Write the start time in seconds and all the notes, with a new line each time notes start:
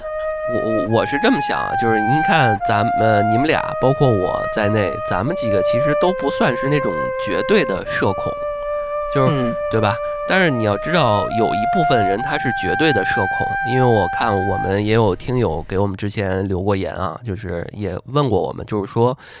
0.00 D#5
0.88 G#5
1.70 G5
2.59 F5
3.49 D#5
5.25 D5
6.06 C5
7.84 D5
10.43 D#5
11.28 F5
12.16 G5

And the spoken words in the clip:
我我我是这么想啊，就是您看咱们你们俩，包括我在内，咱们几个其实都不算是那种绝对的社恐，就是对吧？但是你要知道，有一部分人他是绝对的社恐，因为我看我们也有听友给我们之前留过言啊，就是也问过我们，就是说